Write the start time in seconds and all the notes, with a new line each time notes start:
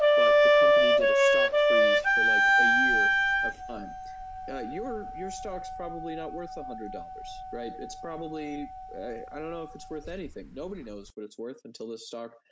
0.00 D5
1.00 C#5
1.52 D5
2.04 G5
3.52 F#5